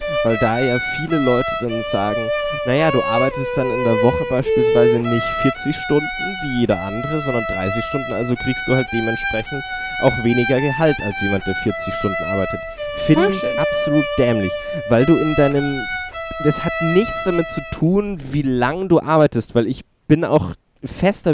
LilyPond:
\new Staff \with { instrumentName = "violin" } { \time 4/4 \tempo 4 = 108 d''8 e''8 fis''4 e''4 d''4~ | d''4 cis''4 b'2 | a'4 e''4 fis''2 | e''2. fis''4 |
g''4 fis''4. g''8 a''8 g''16 a''16 | g''8 fis''8 e''2 d''4~ | d''2. e''4 | fis''4 e''2. | }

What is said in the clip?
weil da ja viele Leute dann sagen, naja, du arbeitest dann in der Woche beispielsweise nicht 40 Stunden wie jeder andere, sondern 30 Stunden, also kriegst du halt dementsprechend auch weniger Gehalt als jemand, der 40 Stunden arbeitet. Finde ich absolut dämlich, weil du in deinem, das hat nichts damit zu tun, wie lang du arbeitest, weil ich bin auch fester